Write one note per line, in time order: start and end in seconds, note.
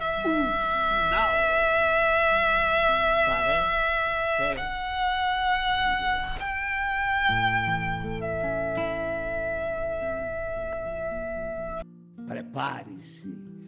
0.00 4.55 E5
4.57 6.38 F#5
6.39 8.20 G5
8.20 11.82 E5